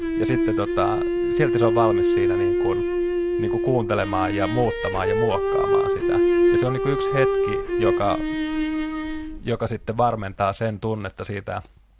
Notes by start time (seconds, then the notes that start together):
0.00 E4
0.66 F4
3.99 D#4
4.64 A#4
5.02 A4
5.31 G4
6.00 F4
6.65 G4
7.68 F4
8.02 D#4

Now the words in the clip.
Ja sitten tota, silti se on valmis siinä niin kuin, niin kuin kuuntelemaan ja muuttamaan ja muokkaamaan sitä. Ja se on niin kuin yksi hetki, joka, joka sitten varmentaa sen tunnetta siitä,